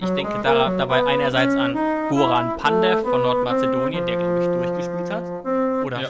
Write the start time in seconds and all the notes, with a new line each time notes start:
0.01 F#3
0.23 G#3
0.44 A#3
0.65 F#3
0.87 B3
1.31 C#4
1.73 D#4
2.14 E4
2.63 A3
3.03 B3
3.48 C4
3.92 F3
5.43 C4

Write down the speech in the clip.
Ich denke da, dabei einerseits an Goran Pandev von Nordmazedonien, der glaube ich durchgespielt hat oder ja.